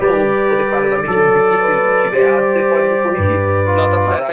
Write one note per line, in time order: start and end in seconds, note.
0.00 1.05 G3
0.00 1.04 G4
0.00 1.04 B4
0.00 4.19 D5
1.06 2.12 F#3
1.06 1.59 A4
1.06 2.12 A4
1.59 2.11 B4
2.11 3.17 G3
2.11 3.66 G4
2.11 3.15 C5
3.15 4.19 G2
3.15 4.19 B4
3.66 4.18 F4